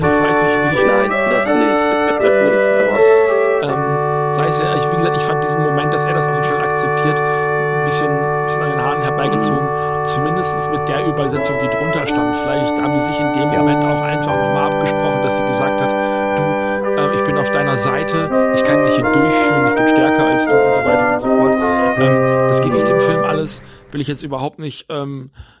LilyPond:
<<
  \new Staff \with { instrumentName = "trumpet" } { \time 4/4 \tempo 4 = 82 d''4. e''8 fis''4 e''4~ | e''4 d''2.~ | d''1~ | d''2.~ d''8 e''8~ |
e''8 fis''2. g''8~ | g''2. d''4~ | d''4 dis''4 f''4 g''4 | f''4 dis''2 d''4 | }
  \new Staff \with { instrumentName = "horn" } { \time 4/4 a'4 b'8 cis''8 d''2 | cis''4 a'2.~ | a'1~ | a'1~ |
a'2.~ a'8 b'8~ | b'1~ | b'4 c''4 ais'2 | c''8 d''8 g'8 a'16 b'16 c''4 b'4 | }
  \new Staff \with { instrumentName = "trombone" } { \time 4/4 fis'4 g'4 a'4 b'4 | a'8 g'8 fis'2.~ | fis'1~ | fis'2.~ fis'8 e'8~ |
e'8 d'2.~ d'8~ | d'2. g'4~ | g'2 f'4 dis'4~ | dis'8 d'8 dis'8 f'8 g'2 | }
  \new Staff \with { instrumentName = "tuba" } { \time 4/4 d'4 g4 d'4 g4 | a4 d2.~ | d1~ | d2.~ d8 cis'8~ |
cis'8 d'2 d4 g8~ | g1~ | g4 c'8 d'8 dis'8 d'8 dis'4 | a8 b8 c'4 c4 g4 | }
>>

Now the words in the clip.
Ich weiß ich nicht. Nein, das nicht. Das nicht. Aber ähm, sei es ja, wie gesagt, ich fand diesen Moment, dass er das auch so schnell akzeptiert, ein bisschen, ein bisschen an den Haaren herbeigezogen. Mhm. Zumindest ist mit der Übersetzung, die drunter stand. Vielleicht haben die sich in dem ja. Moment auch einfach nochmal abgesprochen, dass sie gesagt hat, du, äh, ich bin auf deiner Seite, ich kann dich hier durchführen, ich bin stärker als du und so weiter und so fort. Ähm, das gebe mhm. ich dem Film alles, will ich jetzt überhaupt nicht ähm,